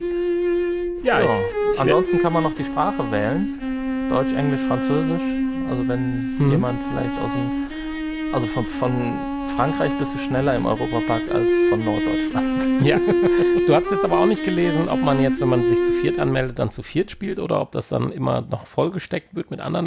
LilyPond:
\new Staff \with { instrumentName = "viola" } { \time 4/4 \tempo 4 = 117 f'2 ais'4 gis'8 fis'8 | f'8 dis'8 cis'2 c'4~ | c'1~ | c'4 cis'2 dis'4~ |
dis'4 cis'2.~ | cis'4 dis'4 f'4 dis'4 | c'4 f'2 g'8 f'8 | dis'8 d'8 c'4 f'2 | }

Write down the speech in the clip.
Ja, Ja, ich, ich ansonsten kann man noch die Sprache wählen. Deutsch, Englisch, Französisch. Also wenn Mhm. jemand vielleicht aus dem, also von, von Frankreich bist du schneller im Europapark als von Norddeutschland. ja. Du hast jetzt aber auch nicht gelesen, ob man jetzt, wenn man sich zu viert anmeldet, dann zu viert spielt oder ob das dann immer noch vollgesteckt wird mit anderen